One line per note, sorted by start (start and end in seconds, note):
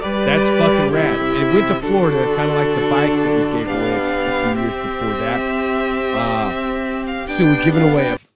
0.00 0.90 G3
0.00 1.81 G4
0.00 0.91 B4
0.00 0.91 D5
0.90 1.81 C3
0.90 1.82 E4
0.90 1.81 E5
1.81 3.63 D3
1.81 4.54 D4
1.81 3.65 F#4
1.81 3.63 A4
3.65 4.56 B3
3.65 8.17 G4
3.65 4.55 F5
4.54 7.26 C4
4.54 7.27 C4
4.54 7.05 E5
7.06 7.27 F5
7.27 8.17 B3
7.27 8.17 D4
7.27 7.72 G5
7.73 7.95 F5
7.95 8.17 G5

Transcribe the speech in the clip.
that's fucking rad. It went to Florida, kind of like the bike that we gave away a, a few years before that. Uh, so we're giving away